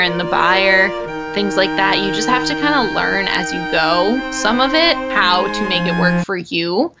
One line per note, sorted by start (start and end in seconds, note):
0.00 1.03 A#3
0.00 1.06 F4
0.00 4.18 A#4
0.00 1.07 D5
1.05 3.12 D#3
1.05 6.24 D#4
1.05 5.21 G5
3.14 4.18 D#4
4.18 5.21 C4
4.18 6.24 C5
5.21 5.72 G#3
5.21 6.24 G#5
5.74 6.24 F3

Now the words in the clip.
and the buyer things like that. You just have to kind of learn as you go some of it, how to make it work for you.